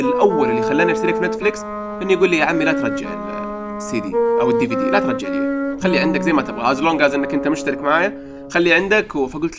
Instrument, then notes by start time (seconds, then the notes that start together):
bassoon
0.00 B3
0.27 A3
1.40 G#3
2.47 C#4
3.02 G#3
4.11 A#3
4.68 C4
5.21 C#4
5.81 F#3
6.34 G#3
6.88 C#3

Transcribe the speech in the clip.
الأول اللي خلاني أشترك في نتفلكس إنه يقول لي يا عمي لا ترجع السي دي أو ال DVD لا ترجع لي خلي عندك زي ما تبغى as long as إنك أنت مشترك معايا. خلي عندك. فقلت